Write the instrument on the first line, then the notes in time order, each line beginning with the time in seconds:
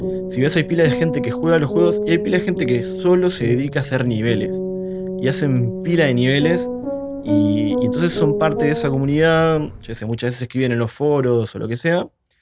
tuba
0.00 F#3
0.83 B3
1.68 G#3
2.53 F#3
3.42 C#3
4.26 F#3
6.40 B3
6.83 C#4
7.27 D4
7.69 B3
8.14 G#3
8.56 A#3